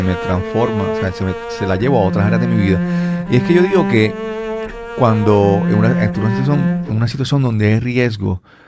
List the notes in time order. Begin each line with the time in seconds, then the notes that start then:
0.00 A#3
0.36 A3
1.07 A#3
1.82 F3
3.25 G3
3.97 A3
4.70 A#3
5.41 F3
6.14 G3
6.48 F3